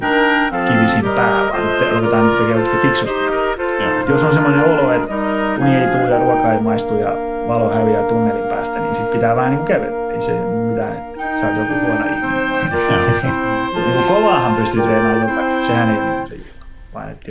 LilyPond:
<<
  \new Staff \with { instrumentName = "flute" } { \time 4/4 \tempo 4 = 118 g''4 f''4 dis''2 | d''4 c''4 dis''4 c''4 | ais'2 dis''4 f''4 | g''4 f''2.~ |
f''1~ | f''2 g''2~ | g''2. a''4~ | a''4 g''2. | }
  \new Staff \with { instrumentName = "oboe" } { \time 4/4 ais'4 a'4 ais'4 c''4 | ais'4 a'4 c''8 ais'8 a'4 | f'2 ais'4 gis'4 | ais'1~ |
ais'1~ | ais'1 | c''4 d''4 c''2~ | c''4 d''4 c''2 | }
  \new Staff \with { instrumentName = "clarinet" } { \time 4/4 d'4 c'4 g'4 f'4~ | f'2 g'4 f'8 dis'8 | d'2 dis'4. d'8 | dis'4 d'2.~ |
d'1~ | d'2 dis'2~ | dis'4 f'4 e'4 f'4~ | f'2 e'2 | }
  \new Staff \with { instrumentName = "bassoon" } { \time 4/4 dis4 f4 g4 a4 | ais4 f'4 dis'4 f'4 | ais4. gis8 g4 f4 | dis4 ais2.~ |
ais1~ | ais2 dis'4 d'4 | c'4 ais4 c'4 f4 | f'4 ais4 c'2 | }
>>